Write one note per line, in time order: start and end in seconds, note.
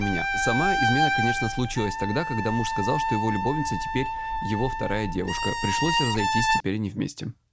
0.00 1.75 G5
1.75 5.27 A5
5.27 6.15 A#5
6.17 6.60 A5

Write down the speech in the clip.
меня. Сама измена, конечно, случилась тогда, когда муж сказал, что его любовница теперь его вторая девушка. Пришлось разойтись, теперь они вместе.